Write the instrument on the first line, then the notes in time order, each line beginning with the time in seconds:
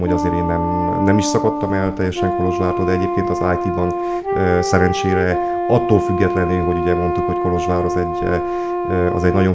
saxophone
0.00 D4
2.11 F4
4.21 G4
5.25 F4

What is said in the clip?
hogy azért én nem, nem is szakadtam el teljesen Kolozsvártól, de egyébként az IT-ban szerencsére attól függetlenül, hogy ugye mondtuk, hogy Kolozsvár az egy, az egy nagyon